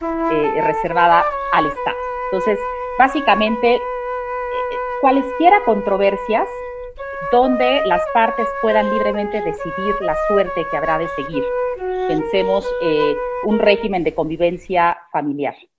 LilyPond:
\new Staff \with { instrumentName = "flute" } { \time 4/4 \tempo 4 = 138 e'4 a'4 b'8 d''8 cis''4 | b'2. cis''4 | b'1~ | b'1 |
cis''4 dis''4. cis''4. | c''4 gis'4 cis''4 dis''4 | cis''2 b'4 fis'4 | ais'4 b'2 ais'4 | }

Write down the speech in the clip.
eh, reservada al Estado. Entonces, básicamente, eh, cualesquiera controversias donde las partes puedan libremente decidir la suerte que habrá de seguir. Pensemos un régimen de convivencia familiar,